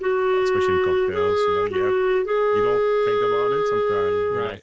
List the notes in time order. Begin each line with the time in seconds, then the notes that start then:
0.00 F#4
1.12 G#4
1.70 F#4
2.24 G#4